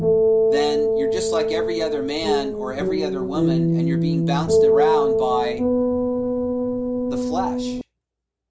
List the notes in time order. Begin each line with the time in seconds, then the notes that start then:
0.00 A3
2.22 G#3
2.79 F#3
3.34 E3
4.46 A3
5.58 B3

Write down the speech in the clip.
then you're just like every other man or every other woman and you're being bounced around by the flesh.